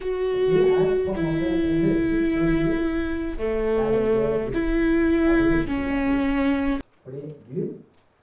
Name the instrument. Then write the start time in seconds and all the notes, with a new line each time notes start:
viola
0.00 F#4
1.15 E4
3.38 A3
4.53 E4
5.67 C#4